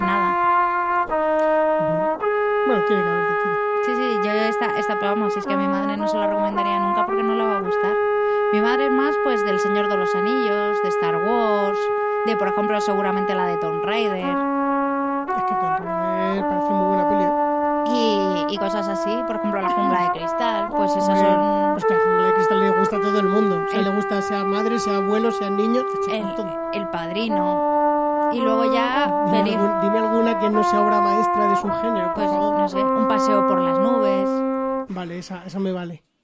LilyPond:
\new Staff \with { instrumentName = "trombone" } { \time 4/4 \tempo 4 = 55 f'4 dis'4 gis'2~ | gis'4 cis'8 dis'8 f'8 g'8 gis'4~ | gis'1~ | gis'4 cis'4 fis'8 e'8 d'4~ |
d'4 e'4 f'8 e'8 d'4 | a'4 g'2. | e'4 d'4 c'8 d'8 e'4 | f'4 e'8 d'8 c'2 | }